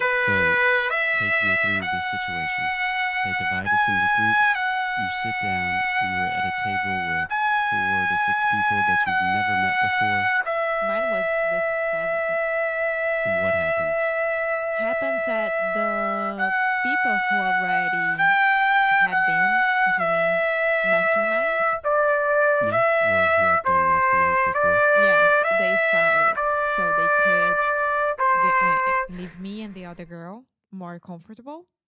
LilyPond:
\new Staff \with { instrumentName = "trumpet" } { \time 4/4 \tempo 4 = 66 b'4 e''4 fis''2 | gis''4 fis''2. | gis''2 fis''4. e''8~ | e''1~ |
e''2 fis''2 | g''4 fis''4 e''2 | d''4 e''4 c''4 d''4 | e''4 d''2 c''4 | }